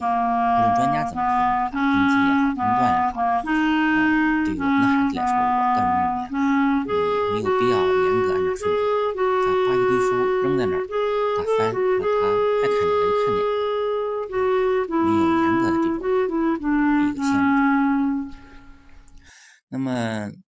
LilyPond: \new Staff \with { instrumentName = "clarinet" } { \time 4/4 \tempo 4 = 105 ais2 b4 cis'4~ | cis'8 b4 ais8 dis'2 | cis'4 b2 cis'4 | gis'4 fis'2 gis'4 |
fis'2. gis'4 | a'8 fis'8 gis'2.~ | gis'4 fis'4 e'2 | fis'8 e'8 d'4 cis'2 | }